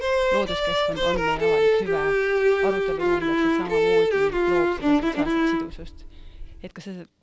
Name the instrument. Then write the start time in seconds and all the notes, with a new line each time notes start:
violin
0.00 C5
0.47 D5
0.96 C5
1.16 A#4
1.39 A4
1.85 G4
2.99 F4
3.20 E4
3.69 A4
4.11 G4
4.32 F4
4.81 D4
5.02 E4
5.15 D4
5.25 E4